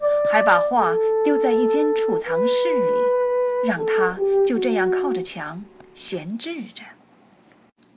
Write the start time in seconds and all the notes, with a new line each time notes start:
0.00 D5
0.77 A4
2.26 B4
3.76 A4
4.17 G4
4.53 F#4